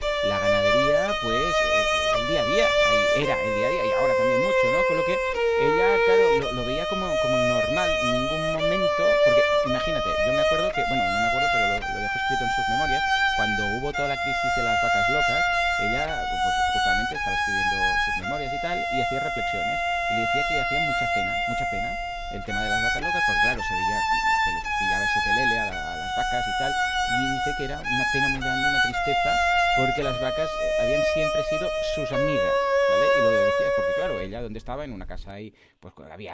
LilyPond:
\new Staff \with { instrumentName = "violin" } { \time 4/4 \tempo 4 = 56 d''4 dis''4 d''4 c''4~ | c''4 ais'4 dis''2 | d''4 dis''4 f''4 g''4~ | g''4 f''2 fis''4 |
gis''4 f''2.~ | f''4 fis''8 gis''8 a''4 gis''4 | fis''2 gis''8 fis''8 f''4 | dis''2 cis''2 | }